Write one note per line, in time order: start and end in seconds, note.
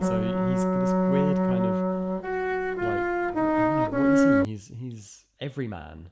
0.00 2.22 F#3
2.22 2.76 F#4
2.76 3.32 F4
3.34 3.89 D#4
3.90 4.45 C#4